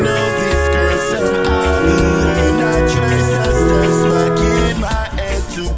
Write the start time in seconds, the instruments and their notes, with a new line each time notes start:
0.00 tuba C#3, cello F4, trumpet G#4, clarinet C#5
1.17 tuba F#3, cello C#4, trumpet F#4, clarinet A#4
1.79 tuba E3
2.34 tuba D#3, cello B3, clarinet B4
2.92 tuba B2
3.53 tuba E3, clarinet G#4
4.13 trumpet E4